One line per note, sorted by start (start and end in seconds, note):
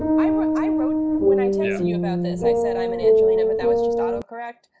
0.00 1.20 D#4
1.20 1.78 G3
1.78 2.38 F3
2.41 3.00 A#3
3.00 3.60 A3
3.61 4.21 A#3